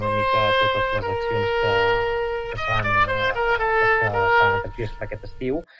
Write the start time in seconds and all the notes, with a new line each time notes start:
0.00 C5
1.01 A#4
2.56 D#5
2.83 D5
3.07 C5
3.34 A#4
3.58 A4
4.13 A#4